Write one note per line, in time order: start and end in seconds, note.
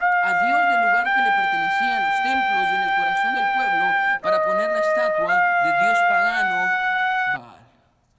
0.00 1.05 F5
1.05 4.21 G5
4.22 5.27 D#5
5.27 6.32 F5
6.32 7.36 F#5